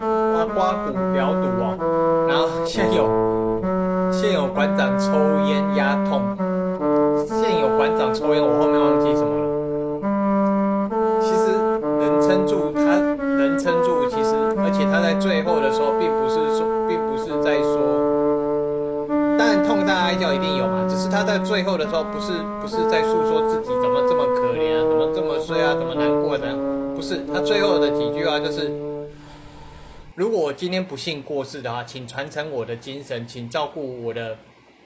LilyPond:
\new Staff \with { instrumentName = "bassoon" } { \time 4/4 \tempo 4 = 66 a8 gis8 fis4 e4 a,4 | fis4 g2 fis8 d8 | a4 d2 g4 | a4 d4 d'8 cis'8 b8 a8 |
g4 a2 d4~ | d4 d'4 fis2 | gis4 a4 b4 dis4 | e8 d8 cis4 d2 | }